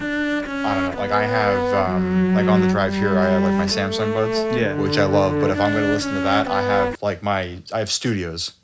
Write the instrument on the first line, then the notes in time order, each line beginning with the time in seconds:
cello
0.00 D4
0.46 C#4
0.93 B3
1.85 F#3
2.75 G3
3.69 A3
4.63 D3
5.54 D4
6.00 C#4
6.45 B3